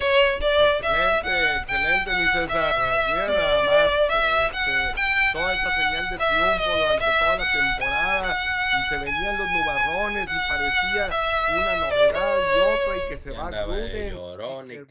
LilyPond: \new Staff \with { instrumentName = "violin" } { \time 4/4 \tempo 4 = 146 cis''4 d''4 e''4 fis''4 | g''4 fis''4 e''2 | d''2 e''4 fis''4 | g''4 fis''2 e''4 |
dis''4 e''4 fis''4 gis''4 | fis''2 gis''2~ | gis''4 fis''2 e''4~ | e''4 d''8 cis''2~ cis''8 | }